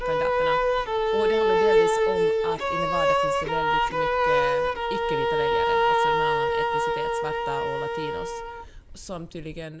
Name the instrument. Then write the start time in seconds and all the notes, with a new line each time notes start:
violin
0.00 B4
0.85 A4
2.59 C#5
3.47 A#4
3.91 B4
4.75 A#4